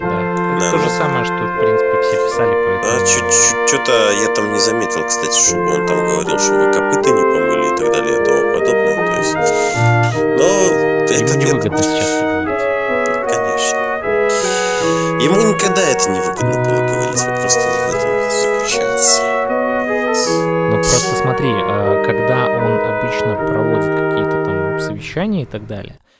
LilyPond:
<<
  \new Staff \with { instrumentName = "trumpet" } { \time 4/4 \tempo 4 = 77 c''2. d''4~ | d''2. c''4 | ais'4 c''4 d''4 dis''4 | f''4 dis''2 fis''4 |
e''4 dis''4 e''8 fis''8 cis''4~ | cis''4 b'4 dis''4 e''4 | fis''8 e''8 dis''4 cis''2 | dis''4 b'4 ais'2 | }
  \new Staff \with { instrumentName = "horn" } { \time 4/4 a'2 c''4 ais'4~ | ais'2. a'4 | g'4. f'4. ais'8 gis'16 g'16 | gis'8 f'8 g'2 ais'4 |
cis''2 b'2 | ais'4 fis'4 b'2 | cis''4. b'4. ais'4~ | ais'4. gis'8 g'2 | }
  \new Staff \with { instrumentName = "trombone" } { \time 4/4 f'1~ | f'2.~ f'8 dis'8 | d'4 c'4 ais4. dis'8~ | dis'8 d'8 ais2 dis'4 |
gis'4 fis'4 gis'2 | fis'4 dis'4 fis'4 gis'4 | fis'4. gis'16 a'16 gis'4 fis'8 f'8 | dis'1 | }
  \new Staff \with { instrumentName = "tuba" } { \time 4/4 f2 a4 ais4~ | ais2. f4 | g4 a4 ais8 gis8 g8 f16 dis16 | ais8 ais,8 dis2 dis'4 |
cis'8 b8 ais4 gis8 fis8 e4 | fis4 b,4 b8 ais8 gis4 | ais4 b4 e4 fis4 | g4 gis4 dis2 | }
>>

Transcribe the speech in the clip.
да. Это Да, то ну- же самое, что, в принципе, все писали, поэтому... А, что-то я там не заметил, кстати, чтобы он там говорил, что вы копыта не помыли и так далее и тому подобное. То есть, но Ему невыгодно сейчас это говорить. это- Конечно. Ему никогда это не выгодно было говорить. Вопрос-то не в этом заключается. Вот. Ну, просто смотри, э, когда он обычно проводит какие-то там совещания и так далее,